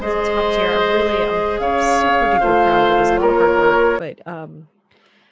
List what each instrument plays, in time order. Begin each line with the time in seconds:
0.00 bassoon G#3, clarinet G#4, oboe C5, flute D#5
1.58 bassoon C#3, oboe C#5, flute F5
2.40 bassoon A3, clarinet F4, oboe C5
3.21 bassoon A#3, oboe A#4, flute C#5